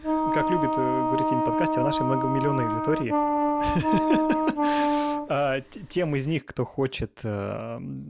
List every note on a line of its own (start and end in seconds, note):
0.00 3.04 D#4
3.04 3.79 D4
3.79 4.53 D#4
4.53 5.29 D4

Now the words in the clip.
как любит э, говорить в подкасте, о нашей многомиллионной аудитории. А, тем из них, кто хочет э,